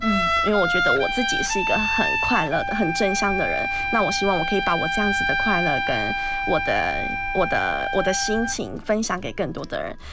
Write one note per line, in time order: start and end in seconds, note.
0.00 0.51 E5
0.52 0.99 F5
0.99 1.49 G5
1.49 2.50 A5
2.50 8.55 G5